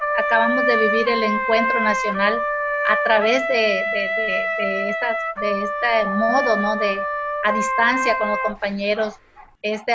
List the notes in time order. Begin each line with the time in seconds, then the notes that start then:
0.00 D5
1.06 C5
2.14 D5
3.20 E5
5.36 D5
7.47 C5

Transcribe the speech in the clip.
acabamos de vivir el encuentro nacional a través de, de, de, de este modo, ¿no? De, a distancia con los compañeros. Este,